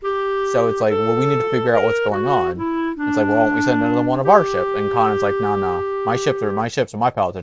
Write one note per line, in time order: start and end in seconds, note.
0.01 0.86 G4
0.87 1.71 A4
1.71 2.10 A#4
2.10 2.52 F#4
2.55 2.95 E4
2.95 4.21 D4
4.21 6.64 G4